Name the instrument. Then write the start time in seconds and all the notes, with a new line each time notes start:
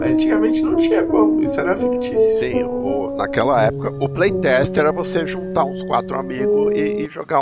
tuba
0.00 D#4
0.72 E4
1.08 D#4
1.42 C#4
1.78 B3
2.13 A3
2.52 B3
2.85 C#4
3.55 C#3
4.27 F#3
6.37 G#3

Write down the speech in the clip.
Antigamente não tinha como, isso era fictício. Sim, o, naquela época o playtest era você juntar uns quatro amigos e, e jogar